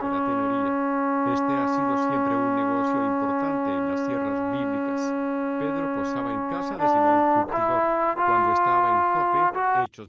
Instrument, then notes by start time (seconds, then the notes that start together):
trombone
0.00 C#4
6.78 D4
7.52 E4
8.17 F4
9.54 F#4